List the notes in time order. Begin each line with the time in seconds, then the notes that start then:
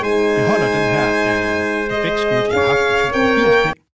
0.00 G#3 D#4 C5 G#5
1.89 G#4 D#5
2.50 C#4 C#5 F5
3.11 C4 A#4 G5
3.43 A#3